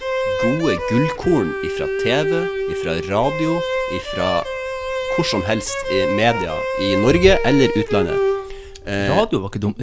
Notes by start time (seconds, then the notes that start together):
0.00 C5
0.59 D5
0.77 B4
1.22 G4
3.22 C5
4.04 D5
4.43 C5
5.66 C#5
5.83 C5
6.26 A#4
6.48 C5
7.26 A#4
7.87 G#4
8.08 G4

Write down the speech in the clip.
gode gullkorn ifra TV, ifra radio, ifra hvor som helst i media i Norge eller utlandet. Eh, Radio var ikke dumt.